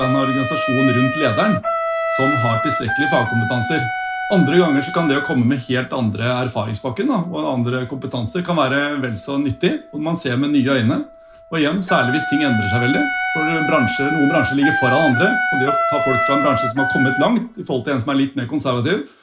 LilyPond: \new Staff \with { instrumentName = "trumpet" } { \time 4/4 \tempo 4 = 111 dis''2. e''4~ | e''4~ e''16 g''8. fis''2~ | fis''2 e''2~ | e''1~ |
e''1~ | e''2 fis''2~ | fis''2. g''4 | fis''4 e''2 fis''4 | }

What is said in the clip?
har en organisasjon rundt lederen som har tilstrekkelige fagkompetanser. Andre ganger så kan det å komme med helt andre erfaringspakken og andre kompetanser kan være vel så nyttig, og man ser med nye øyne. Og igjen, Særlig hvis ting endrer seg veldig. For bransjer, Noen bransjer ligger foran andre. og Det å ta folk fra en bransje som har kommet langt, i forhold til en som er litt mer konservativ,